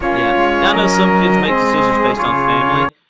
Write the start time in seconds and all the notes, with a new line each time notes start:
0.00 A#3 C#4 F4 C#5
0.36 G#3
0.71 F#3 A#4 D#5
1.44 G#3 C4 G#4
2.16 C#3 F4 C#5